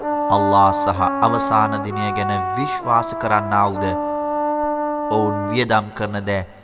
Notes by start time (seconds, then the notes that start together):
0.00 D4
0.94 C#4
1.88 F#4
2.81 E4
3.72 D4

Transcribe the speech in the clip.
අල්ලා සහ අවසාන දිනය ගැන විශ්වාස කරන්නාවුද ඔවුන් වියදම් කරන දෑ